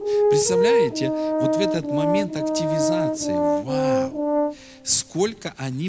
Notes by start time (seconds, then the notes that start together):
0.00 G#4
0.45 A#4
0.90 D#4
1.82 D4
2.27 D#4
3.19 D4
3.64 C4
4.11 D4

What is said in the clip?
Представляете, вот в этот момент активизации, вау, сколько они